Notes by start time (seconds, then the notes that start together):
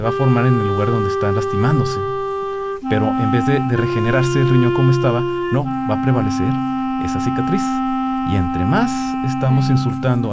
0.03 G4
2.82 C4
3.73 F4
5.61 C4